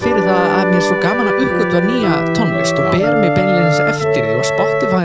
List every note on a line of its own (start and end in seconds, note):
0.00 1.49 G3
0.00 1.01 D4
0.00 2.49 B4
0.00 2.01 D5
1.03 3.00 G4
1.49 1.99 F3
2.00 2.99 E3
2.00 3.01 E5
2.51 2.97 C#5
2.97 3.99 D3
2.97 4.99 A4
2.97 3.97 D5
2.97 3.99 F5
3.99 4.99 A3
3.99 4.99 C#5
3.99 4.99 E5